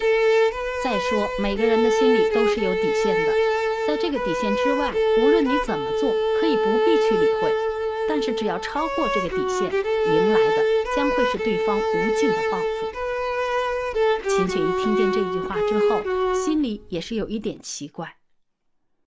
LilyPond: \new Staff \with { instrumentName = "violin" } { \time 4/4 \tempo 4 = 116 a'4 b'2 a'4~ | a'8 gis'8 a'2. | b'4. a'4 b'8 a'4~ | a'1~ |
a'4 cis''4 fis'8. g'16 a'4~ | a'4 b'4 a'2~ | a'4 b'2 a'8 g'8 | fis'2 gis'4 fis'4 | }